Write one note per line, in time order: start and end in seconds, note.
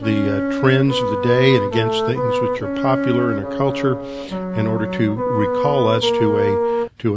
0.00 0.86 C#4
0.88 1.70 B3
1.70 2.13 A3
2.14 2.57 B3
2.61 3.41 C#4
3.41 4.27 C#3
4.30 5.15 F#3
5.15 6.00 B3
6.00 6.86 A#3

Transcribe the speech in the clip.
the uh, trends of the day and against things which are popular in our culture in order to recall us to a to